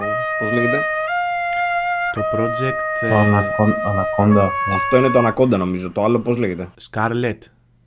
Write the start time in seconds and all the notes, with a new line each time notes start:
0.00 D#5
1.07 F5
2.15 D#5
4.29 C#5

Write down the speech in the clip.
πώς λέγεται; Το project... Το ε... Anaconda. Αυτό είναι το Anaconda νομίζω. Το άλλο πώς λέγεται; Scarlet.